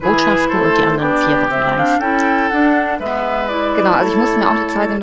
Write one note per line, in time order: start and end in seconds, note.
0.00 0.51 E3
0.00 0.99 E4
0.00 0.48 G#4
0.00 0.48 B4
0.48 1.00 A3
0.48 0.98 A4
0.48 0.98 C5
0.98 1.49 B3
0.98 1.49 D4
0.98 1.99 G4
0.98 1.48 D5
1.49 1.99 C4
1.49 1.77 C4
1.49 1.75 E5
1.76 2.02 D4
1.76 2.00 F5
1.99 2.49 C#4
1.99 2.52 E4
1.99 2.99 A4
1.99 2.48 G5
2.48 3.02 D4
2.48 2.99 D4
2.48 2.98 F#5
2.99 3.97 G#3
2.99 3.49 B3
2.99 3.99 B4
2.99 3.48 E5
3.48 4.99 E4
3.48 3.98 D5
3.97 4.97 A3
3.97 4.99 A4
3.97 4.99 C#5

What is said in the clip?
Botschaften und die anderen vier waren live. Genau, also ich musste mir auch die Zeit nehmen,